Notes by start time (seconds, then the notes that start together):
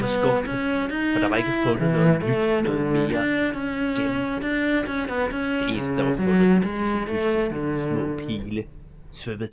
0.00 B3
0.45 C#4
0.89 D#4
1.32 E4
1.79 E3
2.21 A3
2.66 D3
3.12 D4
3.53 C#4
4.41 D4
4.86 C#4
5.08 B3
5.31 C#4
5.75 C#3
6.17 F#3
6.63 G#3
7.07 A3
7.50 D3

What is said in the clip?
var skuffende, for der var ikke fundet noget nyt, noget mere gennembrydende. Det eneste, der var fundet, det var disse mystiske små pile, svømmet